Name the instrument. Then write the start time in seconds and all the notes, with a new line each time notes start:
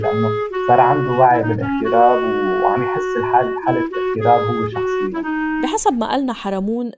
clarinet
0.00 G#4
0.50 F#4
1.30 E4
1.42 D#4
1.59 C#4
1.83 F#4
3.63 E4
3.90 F#4
4.18 G#4
4.71 F#4
5.11 E4
5.22 D#4